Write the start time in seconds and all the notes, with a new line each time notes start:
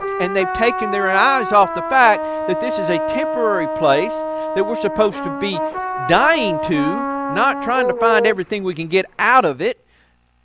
0.00 G4
0.39 F#4
1.61 E4
2.02 D#4
5.12 C#4
5.52 D#4
5.73 F#4
6.15 E4
6.33 D#4
6.72 C#4
7.75 B3
7.95 A#3